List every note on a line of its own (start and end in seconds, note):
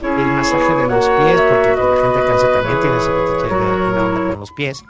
0.00 0.45 C#4
0.00 0.87 E4
0.00 0.88 G#4
0.00 0.88 C#5
0.47 0.89 B3
0.88 1.76 A#3
0.88 2.62 F#4
0.88 1.75 C#5
0.88 1.32 F#5
1.36 1.75 E5
1.75 2.62 B3
1.75 3.49 B4
1.75 2.62 D#5
2.62 3.49 E3
2.62 3.49 G#4
2.62 4.35 C#5
3.49 4.35 F#3
3.49 3.93 F#4
3.49 4.35 A#4
3.94 4.35 E4